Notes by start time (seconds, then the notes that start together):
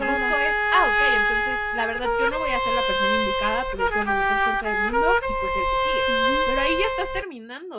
0.00 G#4
2.03 A#4
2.31 C5
3.78 A#4
3.90 G#4
4.05 G4
4.63 G#4
4.92 A#4
5.21 C5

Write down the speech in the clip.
claro. busco esto. Ah, ok, entonces la verdad yo no voy a ser la persona indicada, te deseo la mejor suerte del mundo y pues el que sigue. Pero ahí ya estás terminando,